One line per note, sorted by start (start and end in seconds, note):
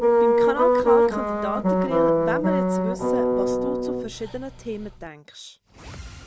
0.00 0.54 A#3
0.56 0.83 B3
0.83 1.09 A#3
1.09 1.63 G#3
1.63 1.88 F#3
1.88 2.42 E3
2.42 2.96 F#3
2.98 4.06 B2